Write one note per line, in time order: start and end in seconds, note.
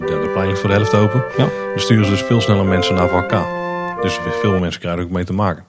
0.00 0.65 G3
0.00 0.65 G4
0.00 0.65 B4
0.00 1.96 D5
0.65 1.32 F#3
0.65 1.31 A4
0.65 0.98 A4
1.02 1.31 C5
1.31 1.98 G3
1.31 2.63 G4
1.31 1.97 B4
1.96 2.30 C4
1.96 3.96 C5
1.96 2.62 E5
2.30 2.63 A#3
2.63 2.97 A3
2.63 3.28 C4
2.63 3.29 F5
2.97 3.29 G3
3.28 3.95 F3
3.28 4.59 F4
3.28 3.95 A5
3.96 4.59 A#3
3.96 4.59 A#4
3.96 4.59 D5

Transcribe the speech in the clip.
de plein ligt voor de helft open. Ja. Dan sturen ze dus veel sneller mensen naar vak K. Dus veel mensen krijgen ook mee te maken.